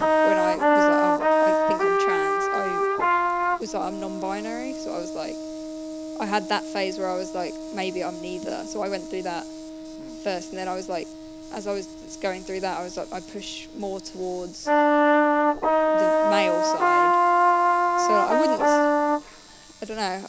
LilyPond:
\new Staff \with { instrumentName = "trombone" } { \time 4/4 \tempo 4 = 100 dis'4 d'4 dis'4 g'4~ | g'4 f'4 dis'2~ | dis'1~ | dis'1~ |
dis'1~ | dis'1~ | dis'8 d'4. dis'2 | f'2~ f'8 dis'8 d'4 | }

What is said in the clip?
when I was like, oh, I think I'm trans, I was like, I'm non-binary. So I was like, I had that phase where I was like, maybe I'm neither. So I went through that first, and then I was like, as I was going through that, I was like, I push more towards the male side. So I wouldn't. I don't know.